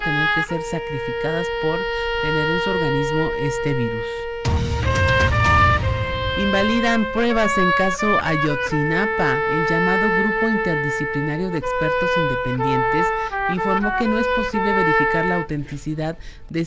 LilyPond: \new Staff \with { instrumentName = "oboe" } { \time 4/4 \tempo 4 = 124 gis'4 ais'2.~ | ais'1~ | ais'2 c''4 d''4 | c''2. cis''4~ |
cis''8 d''8 cis''8 b'8 a'2~ | a'1 | b'2 a'4. g'8 | a'8 fis'8 b'4 a'2 | }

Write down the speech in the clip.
tener que ser sacrificadas por tener en su organismo este virus. Invalidan pruebas en caso Ayotzinapa. El llamado Grupo Interdisciplinario de Expertos Independientes informó que no es posible verificar la autenticidad de